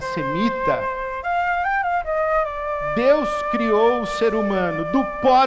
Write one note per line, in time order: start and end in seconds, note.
0.00 1.23 C5
1.23 1.63 F5
1.64 1.83 G5
1.83 2.03 F5
2.04 2.44 D#5
2.44 5.40 D5